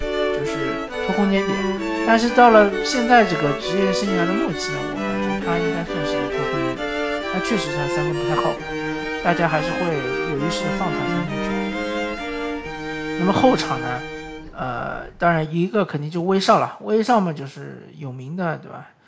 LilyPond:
<<
  \new Staff \with { instrumentName = "violin" } { \time 4/4 \tempo 4 = 133 d''4 e''4 fis''4 b''4 | a''4 g''4 fis''4 e''4 | d''4 e''4 fis''4 e''8 fis''16 g''16 | fis''4 d''4 e''4 f''4 |
g''4 a''4 ais''4 g''4~ | g''4 gis''4 g''4 f''4~ | f''4 dis''8 f''2~ f''8 | g''1 | }
  \new Staff \with { instrumentName = "violin" } { \time 4/4 a'2 d''2 | cis''4 b'4 a'8 d''8 cis''4 | b'4 a'8 g'8 fis'4 b'4 | a'4 g'2 d''4~ |
d''8 c''4. d''4 ais'4~ | ais'4 c''4 g'4 c''4 | f'4 ais'4 c''4 ais'4~ | ais'1 | }
  \new Staff \with { instrumentName = "viola" } { \time 4/4 fis'4 e'4 a'4 g'8 fis'8 | e'4 d'8 e'8 fis'16 g'16 a'4 g'8 | fis'4 e'4 d'2 | cis'4 d'4 a'8 e'8 a'4 |
g'4 f'2 dis'4~ | dis'1 | d'4 dis'2 d'4 | dis'1 | }
  \new Staff \with { instrumentName = "cello" } { \time 4/4 d'4 cis'4 b8 a8 g4 | a4 b8 cis'8 d'4 a4 | b4 cis'4 d'4 g4 | a4 b4 c'4 d'4 |
e'4 f'4 ais4 dis4 | dis'8 d'8 c'4 ais4 gis8 g8 | gis8 f8 g4 gis4 ais4 | dis1 | }
>>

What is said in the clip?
就是拖空间点，但是到了现在这个职业生涯的末期呢，我感觉他应该算是一个拖空间点。他确实他三分不太靠谱，大家还是会有意识的放他三分球。那么后场呢？呃，当然一个肯定就威少了，威少嘛就是有名的对吧？